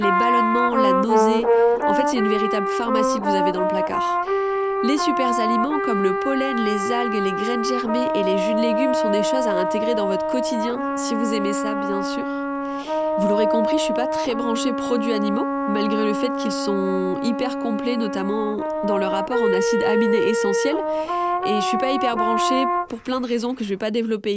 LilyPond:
\new Staff \with { instrumentName = "trombone" } { \time 4/4 \tempo 4 = 84 f'4 c'8 a8 ais8 d'8 g'4 | c'8 d'8 dis'8 f'8 g'4 f'4 | g'2. dis'4~ | dis'2. cis'4~ |
cis'2 dis'2 | cis'1~ | cis'2 dis'4 ais'4~ | ais'4 dis'8 f'8 fis'4 f'4 | }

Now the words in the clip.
les ballonnements, la nausée. En fait, c'est une véritable pharmacie que vous avez dans le placard. Les super aliments comme le pollen, les algues, les graines germées et les jus de légumes sont des choses à intégrer dans votre quotidien, si vous aimez ça bien sûr. Vous l'aurez compris, je suis pas très branchée produits animaux, malgré le fait qu'ils sont hyper complets, notamment dans leur rapport en acides aminés essentiels. Et je suis pas hyper branchée pour plein de raisons que je vais pas développer